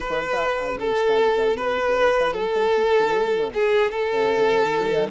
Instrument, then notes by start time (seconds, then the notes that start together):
violin
0.00 B4
0.79 A4
1.57 B4
2.33 A4
3.53 G#4
3.91 A4